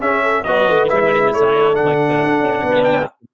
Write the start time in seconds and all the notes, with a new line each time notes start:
0.00 C#4 G#4 E5
0.22 A4
0.43 B3 F#4 B4 D#5
0.68 A3
0.88 G#3 E4 E5
1.33 A3 A4 C#5
1.74 D3 D4 F#5
2.23 D4
2.40 C#4
2.62 B3 B4
2.83 G5